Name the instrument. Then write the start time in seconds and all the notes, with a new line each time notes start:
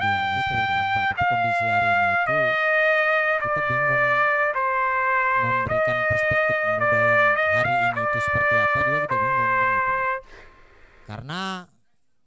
trumpet
0.00 G5
1.17 F5
2.26 D#5
3.40 D5
4.54 C5
5.68 D#5
6.79 D5
7.35 D#5
7.64 F5
7.95 D5
9.09 C5